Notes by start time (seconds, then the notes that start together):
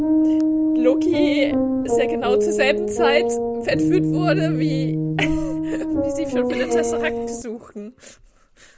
0.00 D#4
1.12 D4
1.50 C4
1.88 A#3
2.22 G#3
2.96 A#3
3.71 D#3
5.20 D#4
5.95 C#4
6.31 B3
6.68 A#3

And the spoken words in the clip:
Loki ist ja genau zur selben Zeit entführt wurde wie wie sie schon für den Tesseract suchen.